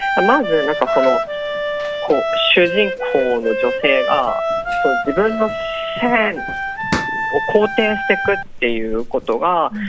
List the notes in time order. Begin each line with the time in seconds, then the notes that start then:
0.00 G5
0.42 D5
0.85 E5
1.26 D5
2.10 E5
2.55 C5
2.98 B4
3.42 C5
3.80 D5
4.25 E5
4.64 F5
5.04 E5
6.35 G5
6.76 A5
7.60 G5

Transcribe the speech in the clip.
まずなんかそのこう主人公の女性がそう自分の性を肯定していくっていうことが、